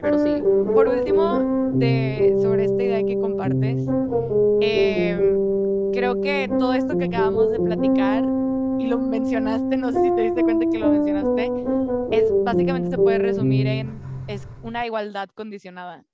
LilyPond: \new Staff \with { instrumentName = "tuba" } { \time 4/4 \tempo 4 = 139 d'4 g8 a8 b8 g8 c'4 | c4 g2. | c4 c'8 ais8 gis4 g8 f8 | g2. c'4 |
f8 g8 a8 f8 c'2~ | c'2. f'4 | e'4 d'4 b4 c'8 b8 | a8 g8 f4 g4 c4 | }